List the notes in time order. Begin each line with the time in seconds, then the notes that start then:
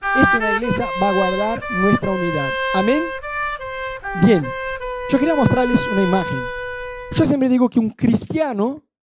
0.01 G4
0.39 A4
0.63 B4
0.79 C5
1.60 D5
2.02 C5
3.22 D5
3.59 C5
4.02 G4
4.42 C5
4.79 B4